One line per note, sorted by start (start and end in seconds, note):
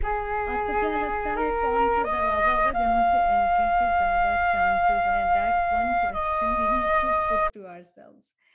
0.02 1.36 G#4
1.36 2.04 A#4
2.04 2.72 D#5
2.73 6.13 F5
6.13 7.49 D#5